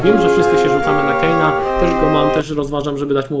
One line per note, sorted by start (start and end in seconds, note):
0.00 0.40 C#4
0.00 0.81 F4
0.00 0.82 G#4
0.00 1.61 F5
0.43 0.80 C4
0.80 1.60 A#3
0.80 2.41 G4
0.80 1.63 C#5
1.62 2.41 C4
1.62 2.41 C5
1.62 2.41 D#5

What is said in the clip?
Wiem, że wszyscy się rzucamy na Keina, też go mam, też rozważam, żeby dać mu